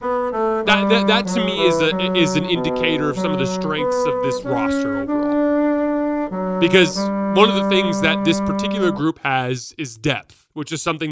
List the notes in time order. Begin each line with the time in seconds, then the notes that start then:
0.01 B3
0.32 A3
0.64 G3
1.24 F#3
1.55 E3
1.90 F#3
2.52 B2
3.15 F#3
3.75 B3
4.43 C#4
5.06 D4
6.30 F#3
6.94 G3